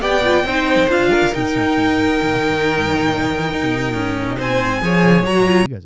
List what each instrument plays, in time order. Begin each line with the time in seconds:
0.00 cello B3, viola G4, violin D5 G5
0.23 viola F4
0.43 cello C4, viola D#4, violin C5
0.89 cello D4, viola F4, violin F5
1.09 violin A#4
1.32 viola D#4, cello D#4, violin G5
2.21 cello D#3
3.52 cello D#4
3.93 cello C#4
4.36 cello C4, violin C5 G#5
4.81 cello F3, viola G#4, violin C#5
5.23 cello F#3, viola F#4, violin A#5
5.47 viola F4